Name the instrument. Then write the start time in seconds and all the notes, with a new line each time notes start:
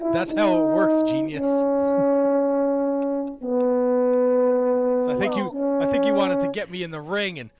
horn
0.00 E4
0.28 D#4
1.32 C#4
3.41 B3
5.51 C#4